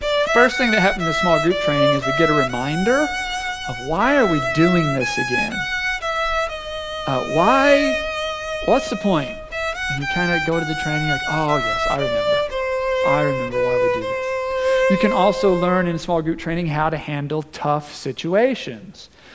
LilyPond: \new Staff \with { instrumentName = "violin" } { \time 4/4 \tempo 4 = 120 d''8 e''8 fis''4 e''4 d''4 | e''4 fis''2. | e''2 gis''4 fis''4 | e''4 dis''2.~ |
dis''2. e''8 fis''8 | g''4 fis''2 e''4 | d''4 c''2 b'4 | c''1 | }